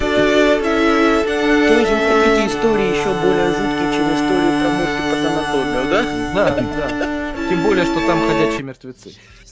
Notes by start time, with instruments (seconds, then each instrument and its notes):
0.00 cello D4, viola F#4, violin A4 D5
0.60 cello C#4, viola E4, violin E5
1.24 viola D4, cello D4, violin F#5
1.83 cello A3, viola C#4, violin E5
2.47 cello D3, viola D4, violin F#5
6.72 cello D4
7.34 cello C#4, viola E4, violin A5
7.96 cello A3, violin C#5